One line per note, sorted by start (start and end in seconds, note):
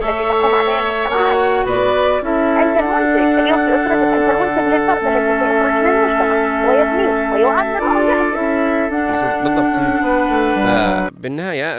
0.00 1.08 A3
0.00 1.09 A4
0.00 1.65 C#5
0.00 1.10 E5
1.08 1.64 A#3
1.08 2.22 F#4
1.08 1.66 F#5
1.64 2.19 B3
1.64 2.21 B4
1.64 2.23 D5
2.21 2.76 C#4
2.21 2.76 E4
2.21 10.02 A4
2.21 2.80 E5
2.76 3.86 D4
2.76 4.98 D4
2.76 5.02 F#5
3.86 4.98 D3
5.00 7.79 A3
5.00 7.77 C#4
5.00 7.78 E5
7.78 8.34 D4
7.78 8.33 F4
7.78 8.34 D5
8.33 8.89 C#4
8.33 8.89 E4
8.33 8.89 E5
8.89 9.71 D4
8.89 11.09 D4
8.89 11.09 F#5
9.71 9.99 C#4
10.01 10.28 B3
10.01 11.09 B4
10.28 10.54 A3
10.54 10.82 G3
10.83 11.09 F#3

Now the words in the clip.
التي تقوم عليه المجتمعات. أنت المنتج اليوم في أسرتك أنت المنتج للفرد الذي سيخرج للمجتمع ويبنيه ويعمره أو يهدمه بالض- بالضبط صحيح فبالنهاية